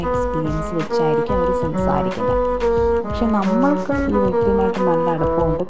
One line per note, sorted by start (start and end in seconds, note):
0.02 0.43 B3
0.43 0.86 G#3
0.89 1.26 A#3
1.26 1.70 B3
1.72 2.16 F#3
2.17 2.59 B3
2.59 3.02 A#3
3.02 3.43 G#3
3.43 3.87 F#3
3.89 4.10 C#4
4.11 4.30 B3
4.30 4.74 A#3
4.76 5.16 B3
5.16 5.59 E3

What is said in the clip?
എക്സ്പീരിയൻസ് വെച്ചായിരിക്കും അവർ സംസാരിക്കുന്നത്. പക്ഷെ നമ്മൾക്ക് ഈ വ്യക്തിയുമായിട്ട് നല്ല അടുപ്പമുണ്ട്.